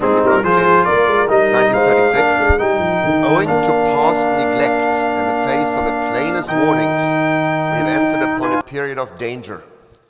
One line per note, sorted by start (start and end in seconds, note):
0.00 0.22 G#3
0.00 0.43 C4
0.00 0.42 D#4
0.00 0.23 G#4
0.22 0.43 G3
0.22 0.44 A#4
0.42 0.86 F3
0.42 1.27 F4
0.42 0.85 G#4
0.42 0.85 C5
0.85 1.06 A#3
0.85 1.71 A#4
0.85 1.28 D5
1.06 1.28 G#3
1.27 1.72 G3
1.27 2.13 D#4
1.27 1.73 D#5
1.72 2.14 G#3
1.72 2.15 C5
1.72 2.58 F5
2.14 2.36 A#3
2.14 2.58 D4
2.14 8.39 A#4
2.38 2.60 G#3
2.58 2.79 G3
2.58 3.44 D#4
2.58 3.45 G5
2.79 3.00 F3
3.04 3.46 D#3
3.44 6.47 A#3
3.44 6.46 D4
3.44 6.47 F5
6.47 7.77 D#3
6.47 8.42 D#4
6.47 8.41 G5
7.78 8.61 D#4
8.39 8.61 F4
8.39 8.61 B4
8.39 8.61 G#5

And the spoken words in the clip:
He wrote in 1936 Owing to past neglect in the face of the plainest warnings, we have entered upon a period of danger.